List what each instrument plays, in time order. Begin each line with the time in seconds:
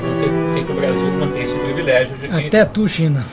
0.00 cello E3, viola E4, violin G4 C#5
0.34 violin B4
0.64 cello F#3, viola C#4, violin F#4 A#4
1.28 cello B2, viola D4, violin B4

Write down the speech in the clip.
não tem por que, que o Brasil mantenha esse privilégio de que... Até tu, China.